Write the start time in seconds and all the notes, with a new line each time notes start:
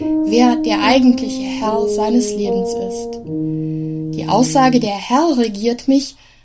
0.00 D#4
0.81 C4
1.64 G#3
2.44 A#3
3.24 D#3